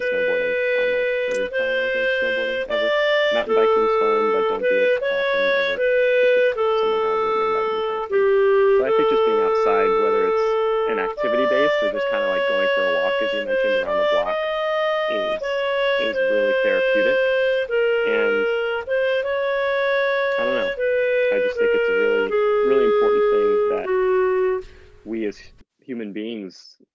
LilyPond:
\new Staff \with { instrumentName = "clarinet" } { \time 4/4 \tempo 4 = 78 b'2 c''4. d''8~ | d''8 a'4. b'8 cis''4 b'8~ | b'8 a'2 g'4 a'8~ | a'2~ a'8 d''4 cis''8~ |
cis''4. c''8 d''8 dis''4. | cis''4 c''2 ais'4~ | ais'8 c''8 cis''2 b'4 | ais'4 gis'2 fis'4 | }